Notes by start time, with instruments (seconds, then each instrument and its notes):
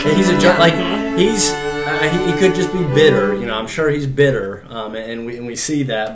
0.00 cello G3, viola D4, violin B4 E5
0.55 cello A3, viola C#4, violin A4
1.23 cello D3, viola D4, violin F#5
2.87 cello G3, violin G4 B4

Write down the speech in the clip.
He's a jerk. Yeah. Like he's. Uh, he, he could just be bitter, you know. I'm sure he's bitter, um, and we and we see that.